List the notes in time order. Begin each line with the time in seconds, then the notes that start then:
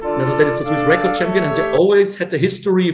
0.00 D3 F4 A4 D5
0.59 D4 A4 D5 F5
1.21 A3 C#5 E5
1.49 G4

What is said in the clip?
and as I said, it's a Swiss record champion, and they always had a history